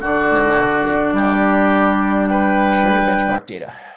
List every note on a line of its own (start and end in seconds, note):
0.00 1.12 D3
0.00 3.38 D4
0.00 1.13 F#4
0.00 2.27 D5
1.12 3.38 G3
1.12 2.29 G4
2.27 3.38 B4
2.27 3.38 G5